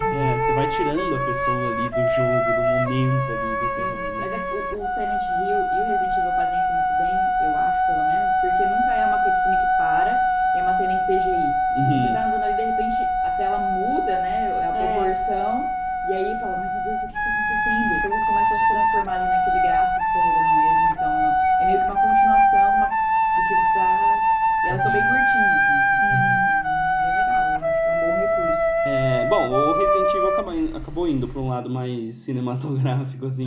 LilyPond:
\new Staff \with { instrumentName = "flute" } { \time 4/4 \tempo 4 = 63 a'4 cis''4 e''4 cis''4~ | cis''4 fis''2.~ | fis''1~ | fis''1~ |
fis''2 gis''4 a''4 | fis''4 a''4 fis''4 g''4 | a''2 g''2 | fis''4 e''2 d''4 | }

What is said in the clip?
né? É, você vai tirando a pessoa ali do jogo, do momento ali do Sim, terror, né? Mas é- o, o Silent Hill e o Resident Evil fazem isso muito bem, eu acho, pelo menos, porque nunca é uma cutscene que para e é uma cena em CGI. Uhum. Você tá andando ali, de repente, a tela muda, né? A É. proporção. E aí fala, mas meu Deus, o que está acontecendo? Coisas começam a se transformar ali naquele gráfico que você tá jogando mesmo. Então, é meio que uma continuação uma- do que você tá... E elas são bem curtinhas mesmo. Uhum. Então, é bem legal. Eu acho que é um bom recurso. É, bom, o Resident Evil acaba in- acabou indo pra um lado mais cinematográfico, assim,